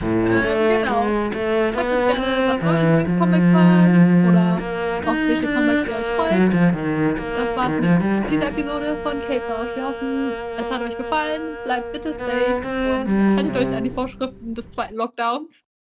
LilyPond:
\new Staff \with { instrumentName = "cello" } { \time 4/4 \tempo 4 = 138 a,4 a4 gis4 a4 | b4 c'4 e4 f4~ | f2~ f8 ais4 dis'8~ | dis'8 d'4 ais4 fis8 f8 dis8~ |
dis8 ais4 dis8 f8 g8 dis8 ais8~ | ais1~ | ais1 | b4 c'4 g4 c4 | }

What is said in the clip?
Ähm, genau. Schreibt uns gerne, was eure Lieblings-Comebacks waren oder auf welche Comebacks ihr euch freut. Das war's mit dieser Episode von K-Plausch. Wir hoffen, es hat euch gefallen. Bleibt bitte safe und haltet euch an die Vorschriften des zweiten Lockdowns.